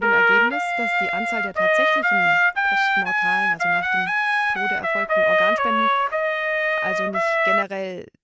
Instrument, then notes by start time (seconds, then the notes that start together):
trumpet
0.01 A#4
0.50 F5
1.55 D#5
2.02 F5
2.55 G5
3.05 G#5
3.59 F5
3.82 F#5
4.06 G#5
4.55 F#5
4.82 E5
5.08 D#5
5.57 C#5
6.11 D#5
7.13 E5